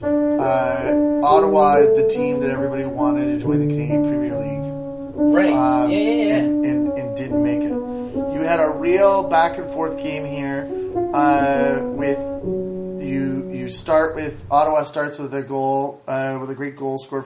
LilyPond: \new Staff \with { instrumentName = "tuba" } { \time 4/4 \tempo 4 = 140 d'4 cis'4 d'4 g4 | a4 b4 cis'4 d'4 | d4 d'4 cis'2 | d'1 |
cis'4 d'4 b4 cis'4~ | cis'1~ | cis'4 fis'8 f'8 dis'8 cis'8 b4 | cis'4 fis2. | }